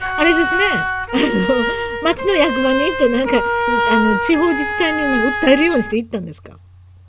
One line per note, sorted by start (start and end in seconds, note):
0.00 1.07 F#4
1.07 2.15 A#4
2.17 3.24 C5
3.24 4.31 A#4
4.31 5.94 G#4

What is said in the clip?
あれですね。あの町の役場に行ってなんかあの地方自治体になんか訴えるようにして行ったんですか？